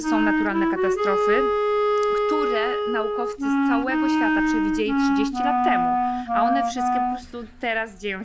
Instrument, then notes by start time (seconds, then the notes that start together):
clarinet
0.00 D#4
0.50 E4
0.74 F#4
0.95 G#4
3.38 C#4
3.86 D#4
4.83 C#4
5.30 B3
6.25 A#3
6.72 B3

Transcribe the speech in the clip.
są naturalne katastrofy które naukowcy z całego świata przewidzieli 30 lat temu, a one wszystkie po prostu teraz dzieją